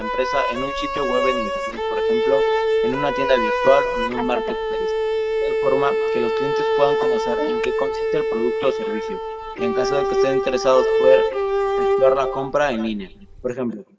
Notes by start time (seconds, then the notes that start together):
0.00 B4
0.55 C#5
1.76 A4
2.93 B4
4.12 A4
9.58 G4
10.73 A4
11.32 G4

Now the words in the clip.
empresa en un sitio web en internet, por ejemplo, en una tienda virtual o en un marketplace, tal forma que los clientes puedan conocer en qué consiste el producto o servicio y en caso de que estén interesados poder efectuar la compra en línea, por ejemplo,